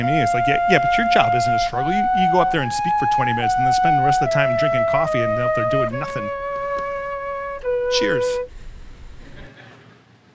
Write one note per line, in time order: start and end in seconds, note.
0.00 1.69 F5
1.70 2.55 F#5
2.56 3.40 G#5
3.40 4.24 F#5
4.24 5.04 E5
5.04 5.89 D#5
5.91 7.60 C#5
7.62 8.47 B4